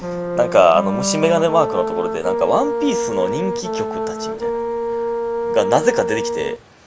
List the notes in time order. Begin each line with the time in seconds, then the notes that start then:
0.00 F3
0.73 G3
1.45 A3
2.22 A#3
3.62 A3
4.39 A#3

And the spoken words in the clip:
なんか、あの、虫眼鏡マークのところで、なんか、ワンピースの人気曲たちみたいな、がなぜか出てきて、